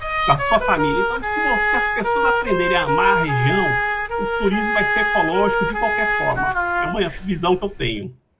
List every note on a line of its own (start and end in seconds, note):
0.00 0.38 D#5
0.38 0.58 C#5
0.60 0.77 B4
0.77 1.18 A#4
1.22 2.03 G#4
2.03 2.44 A#4
2.45 2.86 C5
2.86 3.27 A#4
3.27 4.09 G#4
4.09 4.50 A#4
4.51 5.32 G#4
5.32 5.73 A#4
5.73 6.35 G#4
6.35 6.54 F#4
6.54 6.95 F4